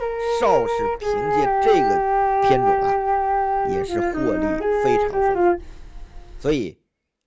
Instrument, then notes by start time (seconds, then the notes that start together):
flute
0.00 A#4
1.01 G#4
1.45 G4
3.88 F4
4.13 D#4
4.60 G#4
5.12 G4
5.34 F4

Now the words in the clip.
邵氏凭借这个片种啊，也是获利非常丰厚。所以，